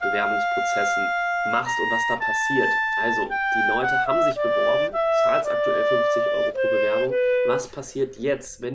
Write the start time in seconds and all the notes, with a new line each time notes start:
0.00 F5
1.64 A#5
2.19 A5
3.28 G5
3.81 F#5
4.06 E5
4.35 D5
4.92 E5
5.44 D5
6.54 C5
7.09 B4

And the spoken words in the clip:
Bewerbungsprozessen machst und was da passiert. Also, die Leute haben sich beworben, zahlst aktuell 50 Euro pro Bewerbung. Was passiert jetzt, wenn